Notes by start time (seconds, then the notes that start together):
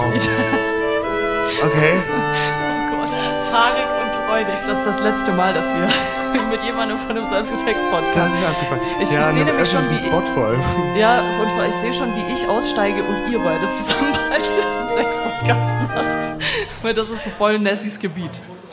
0.00 A2 E4 A4 C#5
0.51 A3
0.80 D5
1.02 G#3 B4 E5
1.53 A3 A4 C#5
2.03 D3 D4 F#5
2.59 D4
3.08 B3 G4 D5
4.60 C4 E5
7.17 D4 F5
7.42 E4 C5 G5
7.72 D4 F4
7.93 E4 G4
8.19 C4 E4
8.46 F4 A5
8.70 E4
8.95 D4 D5
9.22 C4
9.48 A#3 G5
9.98 C4 E4 C5
10.48 F3 F4 A5
12.06 G#5
12.33 F4
12.54 D4
12.80 B4
13.29 C4 D#4 C5
13.86 A#3 G4 G5
14.32 G#3 C5 F5
14.87 A#3 A#4
15.38 A#2 D4
15.65 G#4
15.87 D#3 A#3 G4 D#5